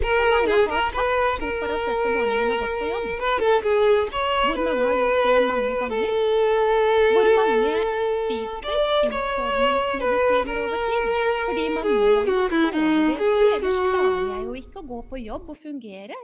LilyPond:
\new Staff \with { instrumentName = "violin" } { \time 4/4 \tempo 4 = 132 ais'4 gis'8 ais'8 b'4 ais'4~ | ais'2. b'8 a'8 | gis'4 cis''4 b'2~ | b'4 a'2.~ |
a'2. d''4 | cis''2 b'4 ais'4~ | ais'2 gis'4 fis'8 e'8 | dis'4 gis'4 fis'2 | }